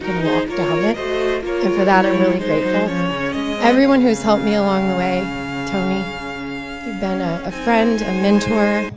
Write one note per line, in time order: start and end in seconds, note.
0.00 0.47 D#4
0.00 0.22 F#4
0.00 0.22 A#4
0.22 0.46 G#4
0.22 0.46 C5
0.47 0.95 A#3
0.47 0.95 F4
0.47 0.95 A#4
0.47 0.93 C#5
0.93 1.43 A3
0.93 1.41 F#4
0.93 1.43 C5
0.93 1.41 D#5
1.41 1.66 A#3
1.41 1.88 F4
1.41 2.37 A#4
1.41 2.39 C#5
1.67 1.90 G#3
1.92 2.38 G3
1.92 2.38 E4
2.37 2.62 G#3
2.37 2.86 D#4
2.37 7.96 G#4
2.37 2.86 C5
2.63 2.87 F#3
2.86 3.10 F3
2.86 3.56 C#4
2.86 3.32 C#5
3.10 3.34 C#3
3.32 3.79 G#3
3.32 3.79 D#5
3.56 3.80 C4
3.79 7.01 C#3
3.79 7.50 C#4
3.79 7.49 F5
7.02 7.50 C#4
7.50 7.98 C4
7.50 8.89 D#4
7.50 8.89 G#5
7.96 8.89 G#3
7.96 8.89 C5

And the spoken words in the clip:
can walk down it. And for that, I'm really grateful. Everyone who's helped me along the way, Tony, you've been a, a friend, a mentor,